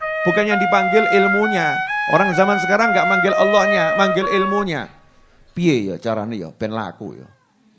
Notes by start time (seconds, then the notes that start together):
0.00 D#5
0.49 F5
1.42 F#5
1.88 G#5
2.32 F#5
2.81 F5
3.27 D#5
4.20 C#5